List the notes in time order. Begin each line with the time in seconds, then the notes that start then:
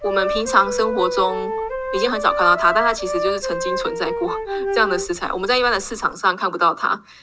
0.00 D5
0.44 C5
0.63 B4
1.27 A4
1.69 C5
2.13 D5
2.54 E5
2.98 D5
3.42 C5
3.83 A#4
4.26 A4
4.46 G4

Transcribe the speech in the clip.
我们平常生活中已经很少看到它，但它其实就是曾经存在过 这样的食材。我们在一般的市场上看不到它，